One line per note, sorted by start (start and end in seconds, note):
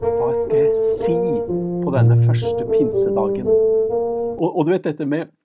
0.01 0.49 A#3
0.49 0.97 A3
0.99 1.48 A#3
1.48 1.94 F3
1.94 2.41 A#2
2.41 2.66 A#3
2.68 2.92 A3
2.92 3.41 G3
3.44 3.89 A3
3.89 4.38 A#3